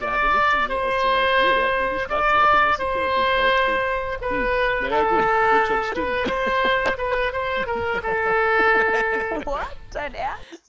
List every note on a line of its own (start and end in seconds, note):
0.00 0.68 D5
0.68 2.08 C5
2.08 2.78 D5
2.78 4.18 C5
4.21 4.90 B4
4.90 5.94 A4
5.94 6.27 B4
6.27 6.96 C5
6.97 7.32 B4
7.32 7.66 C5
7.66 8.01 A#4
8.03 9.42 A4